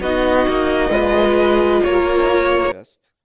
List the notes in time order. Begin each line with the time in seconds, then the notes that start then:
0.00 B3 D#4 F#4 D#5
0.48 A#3
0.89 G#3 F4 B4
1.83 A#3 A#4 C#5